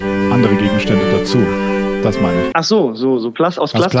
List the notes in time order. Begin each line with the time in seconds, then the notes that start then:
0.00 G2 D4 G4 B4
0.39 G3
0.62 C5
0.83 F#3 A4 D5
1.26 G3 G4 B4
2.08 A3 C4 C5
2.32 F#4